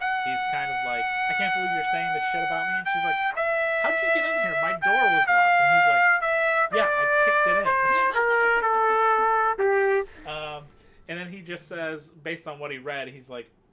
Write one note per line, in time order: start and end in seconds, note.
0.00 2.85 F#5
2.85 3.33 G5
3.36 4.80 E5
4.81 5.26 G5
5.26 6.21 F5
6.21 6.69 E5
6.71 7.65 D5
7.65 8.13 C5
8.14 8.61 A#4
8.61 9.57 A4
9.58 10.06 G4